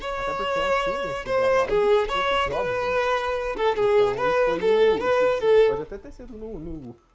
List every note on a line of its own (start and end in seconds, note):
0.00 1.25 C#5
1.26 1.67 C5
1.68 2.08 G#4
2.08 2.50 C#5
2.52 3.56 B4
3.56 3.76 A4
3.76 4.17 G#4
4.17 4.59 B4
4.61 5.00 A4
5.00 5.40 B4
5.40 5.82 A4